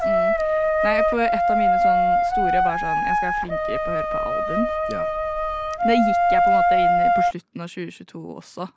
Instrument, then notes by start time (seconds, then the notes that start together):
flute
0.00 E5
0.37 D#5
1.16 F5
2.30 F#5
2.68 G#5
3.48 D#5
5.77 F5